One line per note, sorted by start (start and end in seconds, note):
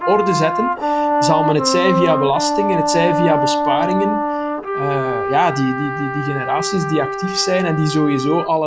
0.00 0.77 F4
0.79 1.56 D4
1.56 2.32 C4
2.32 4.63 D4
4.63 8.48 G4